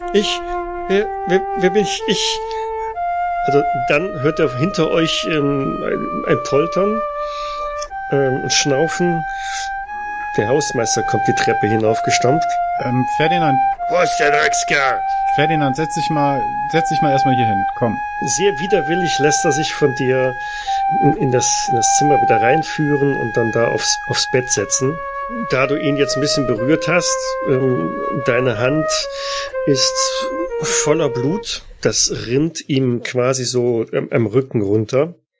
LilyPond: \new Staff \with { instrumentName = "flute" } { \time 4/4 \tempo 4 = 61 f'4 g'4 a'4 f''4 | dis''2 d''2 | g''2 gis''4 g''4 | f''4 gis''8 g''8 f''4 g''4 |
gis''4 g''4 gis''4 g''4 | gis''4 g''8 gis''8 g''4 gis''4~ | gis''4 cis''4 dis''4 c''4 | cis''4 dis''8 cis''8 c''4 ais'4 | }